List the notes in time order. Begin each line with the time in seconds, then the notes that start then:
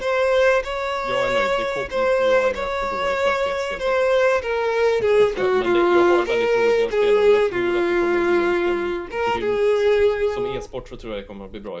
0.00 C5
0.64 C#5
1.90 C5
2.54 C#5
3.79 C5
4.42 A#4
5.01 G#4
5.37 F#4
5.64 F4
6.26 A#4
6.90 G#4
7.51 F4
9.11 A#4
9.40 G#4